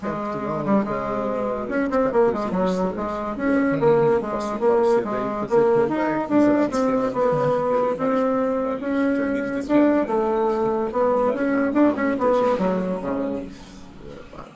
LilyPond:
\new Staff \with { instrumentName = "bassoon" } { \time 4/4 \tempo 4 = 143 gis4. g8 gis2 | cis'8 c'8 ais8 gis8 fis4 gis4 | cis'4 ais4 gis4 ais4 | gis4 ais4 dis'4 d'4 |
c'4 b2 c'4~ | c'4 cis'2 d'4 | a2 b4 cis'4 | d'8 cis'8 b4 fis4 cis4 | }